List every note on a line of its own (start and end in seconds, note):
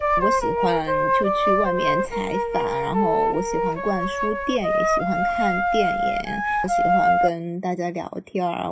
0.00 0.20 D5
0.20 0.40 C5
0.40 0.81 A#4
0.86 1.23 C5
1.23 1.65 D5
1.65 2.06 C5
2.10 2.93 A#4
2.93 3.32 A4
3.32 3.74 A#4
3.75 4.58 C#5
4.61 4.99 D#5
4.99 6.24 F5
6.24 6.66 G#5
6.67 7.29 F5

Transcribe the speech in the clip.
我喜欢出去外面采访，然后我喜欢逛书店，也喜欢看电影，我喜欢跟大家聊天儿。